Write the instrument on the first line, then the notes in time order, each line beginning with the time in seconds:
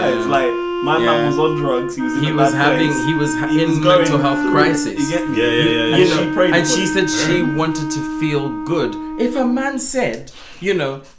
clarinet
0.00 F4
1.95 D#4
3.93 D4
4.93 D#4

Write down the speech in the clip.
guys, like my Yeah. man was on drugs. He was in he a was bad having place. he was ha- He in was going mental health through it. crisis. You get me? Yeah, yeah, yeah, yeah. And you she prayed and she it. said she wanted to feel good. If a man said, you know,